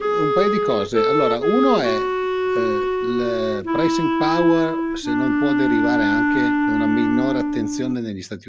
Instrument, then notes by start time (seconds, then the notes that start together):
clarinet
0.00 G#4
0.92 A4
1.38 G#4
1.80 F#4
3.63 E4
5.02 D4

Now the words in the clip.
un paio di cose. Allora, uno è eh, il pricing power se non può derivare anche da una minore attenzione negli Stati